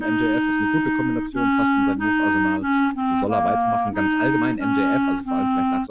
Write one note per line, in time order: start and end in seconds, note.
0.00 1.30 D#4
1.32 1.97 C#4
1.97 2.60 D#4
2.60 2.92 C#4
2.94 3.26 C4
3.27 3.92 A#3
3.92 4.57 D#4
4.57 5.22 C#4
5.23 5.87 C4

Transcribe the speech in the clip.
MJF. Ist eine gute Kombination, passt in sein Move-Arsenal. Soll er weitermachen? Ganz allgemein MJF, also vor allem vielleicht lag es